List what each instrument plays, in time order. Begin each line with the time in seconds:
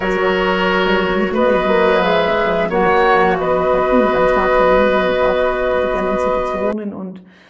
0.00 bassoon F#3, clarinet F#4, oboe A#4, flute C#5
1.33 bassoon B3, oboe B4, flute D#5
1.67 bassoon A#3
2.02 bassoon G#3, clarinet G#4, flute E5
2.69 bassoon A#3, clarinet F#4, oboe C#5, flute F#5
3.37 bassoon B3, oboe B4, flute D#5